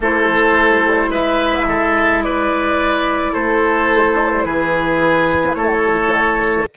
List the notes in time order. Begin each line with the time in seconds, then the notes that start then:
0.00 A3 E4 A4 C5
1.09 G#3 B4 E5
1.68 A4
2.23 B4 D5
3.32 A3 A4 C5
4.45 E3 G#4 B4
5.54 A3 A4 C#5